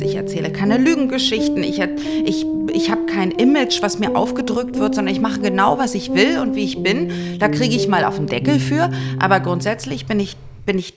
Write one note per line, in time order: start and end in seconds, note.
0.00 0.65 G3
0.65 1.32 C4
1.36 2.03 D4
2.04 2.69 D#4
2.69 3.34 E4
3.34 4.02 F4
4.04 4.72 B3
4.73 5.40 C4
5.40 6.07 B3
6.07 6.74 C4
6.74 7.41 F3
7.41 7.74 D3
7.74 8.40 G3
8.40 9.74 C3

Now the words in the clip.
Ich erzähle keine Lügengeschichten, ich, ich, ich habe kein Image, was mir aufgedrückt wird, sondern ich mache genau, was ich will und wie ich bin. Da kriege ich mal auf den Deckel für, aber grundsätzlich bin ich, bin ich